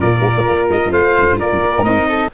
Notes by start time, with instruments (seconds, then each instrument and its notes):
0.00 tuba A#2, viola F4, flute A#4, trumpet D5
0.46 tuba A#3
0.70 trumpet D#5
0.91 tuba A3, flute C5, trumpet F5
1.38 tuba A#3, flute A#4, trumpet D5
1.83 tuba C4, viola D#4, trumpet D#5
2.08 flute A4